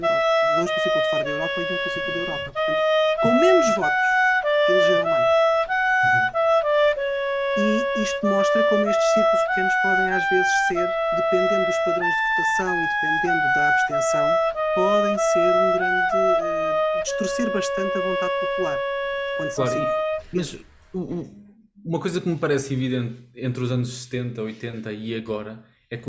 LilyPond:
\new Staff \with { instrumentName = "clarinet" } { \time 4/4 \tempo 4 = 95 e''4 dis''4 cis''2 | dis''4 e''4 fis''4 d''4 | e''4 fis''4 e''8 d''8 cis''4~ | cis''4 d''4 e''4 fis''4 |
g''4 e''2 a''4 | gis''4 fis''4 e''4 dis''4 | e''4 fis''8 e''8 dis''4 cis''4~ | cis''2. dis''4 | }